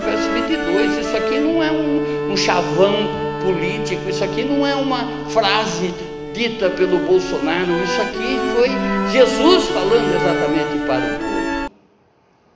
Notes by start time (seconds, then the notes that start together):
0.00 C#4 E4 A4 E5
0.50 D4 F#5
1.01 A3 E5
1.28 C#4
1.52 D3 D4 F#5
6.61 D4
7.13 C#4
7.61 B3 B4 G5
8.12 A3 F#4 F#5
8.65 G3 B4 E5
9.14 A3 C#4 A4
9.67 D3 D4 F#5
10.70 D4
10.93 G5
11.16 C#4 E4 A5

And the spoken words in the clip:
verso 22. Isso aqui não é um, um chavão político, isso aqui não é uma frase dita pelo Bolsonaro, isso aqui foi Jesus falando exatamente para o povo.